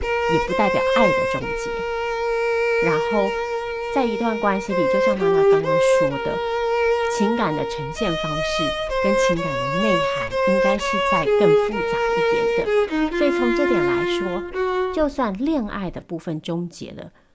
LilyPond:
\new Staff \with { instrumentName = "violin" } { \time 4/4 \tempo 4 = 128 ais'4 c''2 ais'4~ | ais'1~ | ais'2 c''4 g'4 | c''4 ais'2.~ |
ais'4 dis''2 c''4 | cis''2 c''4 cis''4 | gis'4 ais'2 gis'8 dis'8 | f'2. fis'4 | }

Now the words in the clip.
也不代表爱的终结。然后，在一段关系里，就像娜娜刚刚说的，情感的呈现方式跟情感的内涵，应该是在更复杂一点的。所以从这点来说，就算恋爱的部分终结了。